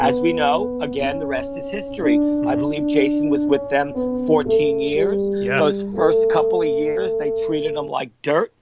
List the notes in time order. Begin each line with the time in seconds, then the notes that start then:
0.00 B3
1.01 C#4
2.02 D4
3.47 C#4
3.94 B3
4.46 A3
4.94 G3
5.95 A3